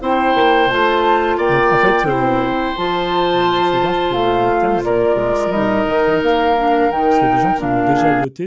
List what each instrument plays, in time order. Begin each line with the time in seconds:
0.00 bassoon C4, clarinet E4, oboe C5, flute G5
0.34 bassoon A#3
0.70 bassoon A3, clarinet F4, flute A5
1.37 bassoon A#3, oboe D5, flute G5
2.03 bassoon C4, clarinet E4, oboe C5
2.76 bassoon F3, clarinet F4, flute A5
4.12 bassoon A3, flute F5
4.83 bassoon A#3, oboe A#4, flute D5
5.15 bassoon G#3
5.50 bassoon G3, clarinet D#4, flute D#5
5.87 bassoon D#3
6.22 bassoon A#3, flute F5
6.57 clarinet D4
6.90 bassoon D#3, clarinet D#4, flute G5
7.57 bassoon A#2, clarinet D4, flute F5
7.95 oboe G#4